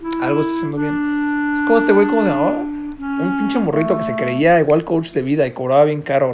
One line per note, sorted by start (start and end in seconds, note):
0.00 0.73 E4
0.73 2.95 D4
2.97 3.70 C#4
3.70 4.44 A3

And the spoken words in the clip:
algo está haciendo bien. Es como este güey, ¿cómo se llamaba? Un pinche morrito que se creía igual coach de vida y cobraba bien caro.